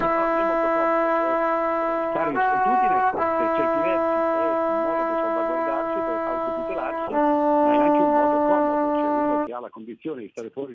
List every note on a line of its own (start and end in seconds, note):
0.00 2.35 E4
2.35 3.14 F#4
3.17 7.11 E4
7.11 9.47 D4